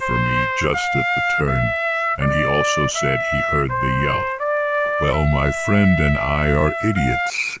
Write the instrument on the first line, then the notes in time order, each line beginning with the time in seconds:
trumpet
0.00 C5
0.72 F5
1.46 E5
2.20 D5
2.94 E5
3.69 C5
4.39 D5
5.12 E5
6.95 F5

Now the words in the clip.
for me just at the turn, and he also said he heard the yell. Well, my friend and I are idiots.